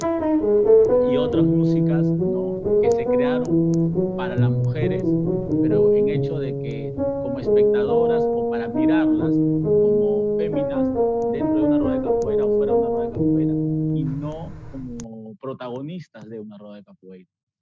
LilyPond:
\new Staff \with { instrumentName = "tuba" } { \time 4/4 \tempo 4 = 137 e'8 dis'8 gis8 a8 b4 e4~ | e4 fis4 gis8 ais8 b4 | e4 fis4 b,4 fis8 e8 | fis8 dis8 gis4 cis2 |
cis'4 gis4 ais2 | dis'4 dis4 gis2 | cis'8 c'8 ais4 dis'8 d'8 c'8 ais8 | gis4 ais4 dis2 | }